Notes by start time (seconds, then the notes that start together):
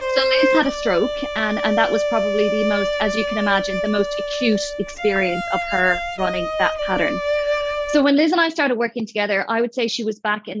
0.00 C5
0.63 D5
4.97 F5
6.17 D#5
6.77 D5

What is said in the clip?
So Liz had a stroke, and and that was probably the most, as you can imagine, the most acute experience of her running that pattern. So when Liz and I started working together, I would say she was back in